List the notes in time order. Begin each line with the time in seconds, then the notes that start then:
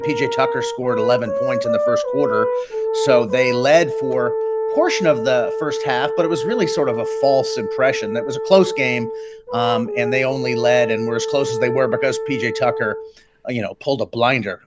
0.00 A#4
0.82 B4
1.24 C#5
1.64 D5
2.04 B4
2.70 A4
3.28 B4
3.70 A4
9.47 B4
9.85 G#4
10.27 A4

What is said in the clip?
PJ Tucker scored 11 points in the first quarter. So they led for portion of the first half, but it was really sort of a false impression. That was a close game, um, and they only led and were as close as they were because PJ Tucker, uh, you know, pulled a blinder.